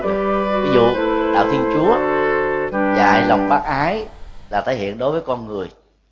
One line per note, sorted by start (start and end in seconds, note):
0.00 0.94 G3
0.00 0.47 G4
0.00 1.79 B4
0.00 0.92 D5
0.49 0.93 F#4
0.92 1.81 A3
0.92 1.82 E4
0.92 2.70 C5
1.81 2.70 D3
1.81 2.71 F#4
1.81 2.72 A4
2.70 3.60 G3
2.70 3.61 D4
2.70 3.61 G4
2.70 3.59 B4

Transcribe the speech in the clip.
được. Ví dụ đạo thiên chúa dạy lòng bác ái là thể hiện đối với con người